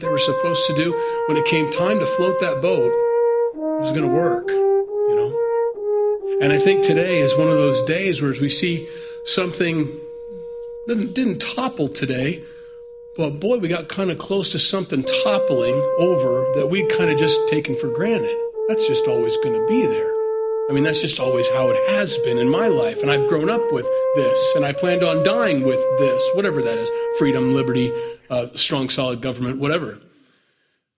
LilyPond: \new Staff \with { instrumentName = "horn" } { \time 4/4 \tempo 4 = 68 c''4 ais'4 c''4 ais'4 | dis'8 f'8 g'8 gis'8 ais'8 gis'8 g'4 | c''4 ais'2.~ | ais'1~ |
ais'4 c''2 a'4 | ais'4 a'2. | c''4 ais'4 gis'8 ais'8 c''4 | cis''4 c''4 ais'2 | }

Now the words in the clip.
they were supposed to do, when it came time to float that boat, it was going to work, you know? And I think today is one of those days where as we see something didn't, didn't topple today, but boy, we got kind of close to something toppling over that we'd kind of just taken for granted. That's just always going to be there. I mean, that's just always how it has been in my life. And I've grown up with this, and I planned on dying with this, whatever that is freedom, liberty, uh, strong, solid government, whatever.